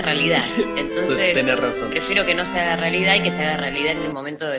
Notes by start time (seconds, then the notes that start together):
0.00 E3 B3 G#4 E5
0.45 G#3 E4 B4
0.87 A3 A4 C5
1.30 B3 D4 G4 D5
1.74 C4 E5
1.94 B3
2.17 A3 C5
2.39 G3 A#4
2.62 F3 A4 F5
3.71 A#3 D4 A#4
3.93 A3 C5